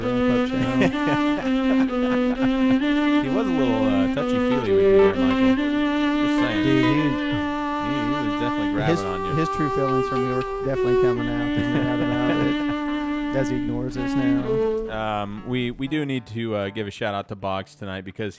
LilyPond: \new Staff \with { instrumentName = "viola" } { \time 4/4 \tempo 4 = 129 b4 c'4 d'4 c'4 | b4 c'4 d'4 c'4~ | c'4 b4 g4 c'4 | d'2 dis'4 d'4~ |
d'2. g'4~ | g'2. fis'4 | d'1~ | d'2 cis'4 a4 | }